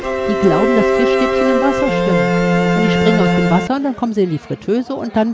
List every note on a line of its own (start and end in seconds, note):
0.00 1.85 C4
0.00 1.86 G4
0.00 3.67 C5
0.00 1.85 E5
1.85 3.67 F3
1.85 3.67 A4
1.85 3.67 F5